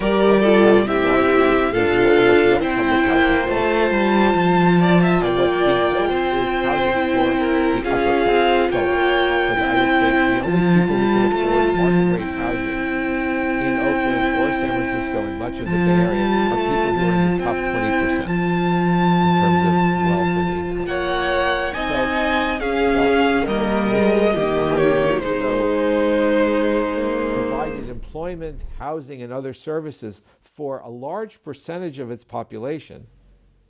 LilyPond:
<<
  \new Staff \with { instrumentName = "violin" } { \time 4/4 \tempo 4 = 69 d''4 e''4 f''4 g''4 | a''2 g''2~ | g''4 f''4 g''2 | a''2 g''2~ |
g''2 a''2 | g''4 a''2. | fis''4 gis''4 f''4 dis''4~ | dis''8 cis''8 c''2. | }
  \new Staff \with { instrumentName = "violin" } { \time 4/4 ais'8 a'8 g'4 a'4 c''4~ | c''4. d''16 e''16 d''4 c''4~ | c''8 ais'8 gis'4 cis''4 c''4~ | c''1~ |
c''1~ | c''1 | cis''4 dis''4 gis'4 ais'4 | g'4 dis'2. | }
  \new Staff \with { instrumentName = "viola" } { \time 4/4 g'8 f'8 e'4 f'4 e'4 | f'1 | e'4 f'2 e'4 | f'2 e'2~ |
e'2 f'2~ | f'8 e'8 f'2.~ | f'4 dis'4 cis'4 ais8 gis8 | ais4 gis2 ais4 | }
  \new Staff \with { instrumentName = "cello" } { \time 4/4 g4 c'4 d'4 c'8 ais8 | a8 g8 f4 ais4 c'4~ | c'4 cis'8 c'8 ais4 c'4 | f8 g8 a8 f8 c'2~ |
c'2 f8 g8 a8 f8 | c'4 f2. | ais4 c'4 cis'4 g4 | dis4 gis2. | }
>>